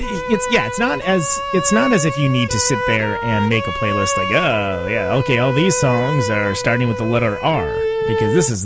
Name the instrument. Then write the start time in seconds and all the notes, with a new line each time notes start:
violin
0.01 B4
1.00 C#5
2.48 B4
3.00 A#4
3.50 C#5
4.49 B4
7.53 A4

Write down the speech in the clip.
it's yeah, it's not as it's not as if you need to sit there and make a playlist like oh yeah okay all these songs are starting with the letter R because this is